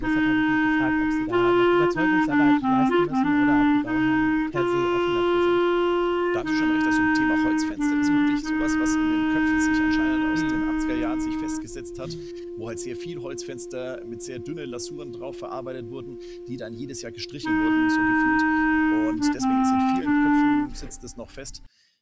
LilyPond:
\new Staff \with { instrumentName = "clarinet" } { \time 4/4 \tempo 4 = 93 dis'2 f'4 dis'8 d'8 | c'8 f'16 c'16 d'4 dis'4 f'4~ | f'2 dis'2 | d'4 dis'2.~ |
dis'2 f'2~ | f'1~ | f'2. dis'4~ | dis'4.~ dis'16 d'16 c'4 d'4 | }